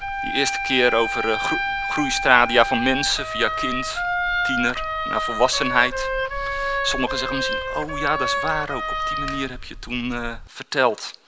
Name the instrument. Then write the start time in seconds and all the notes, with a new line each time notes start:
oboe
0.00 G5
3.15 D#5
3.94 F5
4.73 D#5
5.51 C#5
5.91 C5
6.29 C#5
7.06 C5
7.87 C#5
8.68 D#5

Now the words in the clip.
die eerste keer over uh, van mensen via kind, tiener, naar volwassenheid. Sommigen zeggen misschien, oh ja, dat is waar ook, op die manier heb je toen uh, verteld.